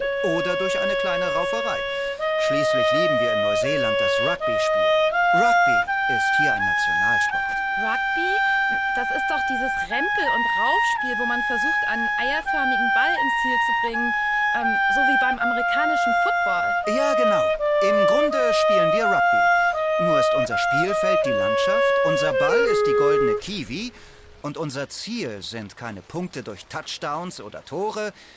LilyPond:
\new Staff \with { instrumentName = "clarinet" } { \time 4/4 \tempo 4 = 82 cis''2. dis''4~ | dis''4 cis''4 dis''4 f''4 | g''4 gis''4 g''2~ | g''4. gis''8 ais''4 gis''4~ |
gis''4 g''4 ais''4 gis''4 | g''4 f''2 dis''4 | d''4 dis''4 f''4 dis''4 | f''8 dis''8 cis''4. c''16 ais'16 gis'4 | }